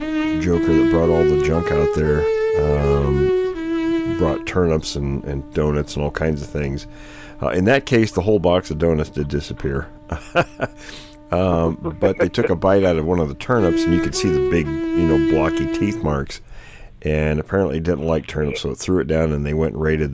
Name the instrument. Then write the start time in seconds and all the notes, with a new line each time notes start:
viola
0.00 D#4
0.53 E4
1.02 F#4
1.53 G#4
2.04 A4
2.79 G#4
3.03 F#4
3.54 E4
4.54 D4
13.59 E4
14.13 F#4
14.64 E4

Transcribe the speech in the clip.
joker that brought all the junk out there um, brought turnips and, and donuts and all kinds of things. Uh, in that case, the whole box of donuts did disappear. um, but they took a bite out of one of the turnips, and you could see the big, you know, blocky teeth marks. And apparently, didn't like turnips, so it threw it down, and they went and raided